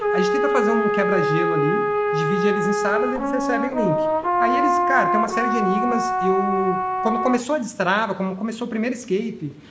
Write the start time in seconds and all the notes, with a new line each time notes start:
0.00 G#4
3.18 C#4
3.71 D#4
4.23 F4
5.29 F#4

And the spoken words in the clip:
A gente tenta fazer um quebra-gelo ali, divide eles em salas e eles recebem o link. Aí eles, cara, tem uma série de enigmas. Eu, quando começou a Destrava, quando começou o primeiro escape,